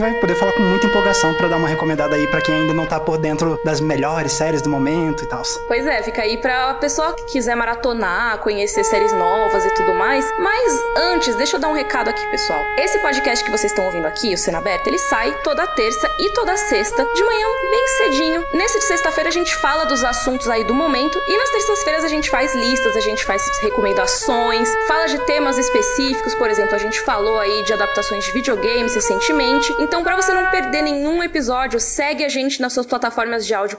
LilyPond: \new Staff \with { instrumentName = "oboe" } { \time 4/4 \tempo 4 = 62 ais'2 c''4 ais'4~ | ais'1~ | ais'4 a'2 ais'4 | gis'2. cis''4 |
dis''4 gis'8 ais'8 c''4 cis''4 | dis''4 cis''2 c''4 | cis''8 b'8 a'4 b'4 a'4 | cis''4. b'8 ais'4 fis'4 | }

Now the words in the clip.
vai poder falar com muita empolgação para dar uma recomendada aí para quem ainda não tá por dentro das melhores séries do momento e tal. Pois é, fica aí pra pessoa que quiser maratonar, conhecer séries novas e tudo mais. Mas antes, deixa eu dar um recado aqui, pessoal. Esse podcast que vocês estão ouvindo aqui, o Cena Aberta, ele sai toda terça e toda sexta, de manhã, bem cedinho. Nesse de sexta-feira a gente fala dos assuntos aí do momento e nas terças-feiras a gente faz listas, a gente faz recomendações, fala de temas específicos, por exemplo, a gente falou aí de adaptações de videogames recentemente. Então, para você não perder nenhum episódio, segue a gente nas suas plataformas de áudio